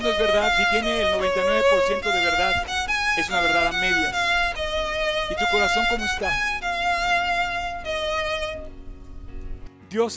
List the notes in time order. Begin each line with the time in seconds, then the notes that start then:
0.00 D#5
0.41 F5
0.82 D#5
1.20 C#5
2.02 F5
2.67 F#5
2.87 G#5
3.30 F5
3.71 F#5
4.12 F5
4.55 D#5
5.36 F5
5.98 F#5
6.22 G#5
6.61 F5
7.84 D#5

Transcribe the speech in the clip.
no es verdad si tiene el 99% de verdad. Es una verdad a medias. ¿Y tu corazón cómo está? Dios